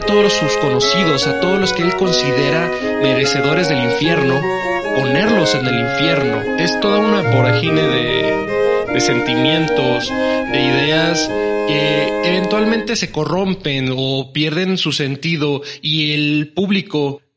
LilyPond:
<<
  \new Staff \with { instrumentName = "trumpet" } { \time 4/4 \tempo 4 = 149 dis''2 e''4 fis''4~ | fis''8 e''8 dis''2. | f''4 fis''4 gis''4 ais''4 | gis''4. fis''8 f''4. fis''8 |
gis''4 cis''4 f''4 dis''4~ | dis''2 f''4 g''4~ | g''4 gis''2 g''4 | gis''1 | }
  \new Staff \with { instrumentName = "violin" } { \time 4/4 c''2 cis''2 | b'8 ais'8 b'2 gis'4~ | gis'4 ais'4 cis''2~ | cis''4 c''4 gis'2~ |
gis'4 ais'4. gis'8 g'4 | ais'4 c''4 ais'2~ | ais'4 c''4 ais'2 | c''1 | }
  \new Staff \with { instrumentName = "horn" } { \time 4/4 gis'2. cis'4 | fis'2. dis'4 | cis'2 gis'4 fis'8 f'8 | dis'8 cis'8 dis'4 cis'2 |
dis'2 d'4 ais4 | dis'4 gis'4 f'4 dis'4 | d'4 dis'4 f'4 dis'4~ | dis'1 | }
  \new Staff \with { instrumentName = "tuba" } { \time 4/4 gis2 cis'8 b8 ais8 gis8 | fis4 b2 c'4 | cis'4 ais4 f4 fis4 | gis2 cis4 cis'4 |
c'4 ais4 ais,4 dis4 | g4 gis8 ais8 d'4 dis'4 | ais4 c'4 d'4 dis'4 | gis1 | }
>>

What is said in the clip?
todos sus conocidos, a todos los que él considera merecedores del infierno, ponerlos en el infierno. Es toda una vorágine de, de sentimientos, de ideas que eventualmente se corrompen o pierden su sentido y el público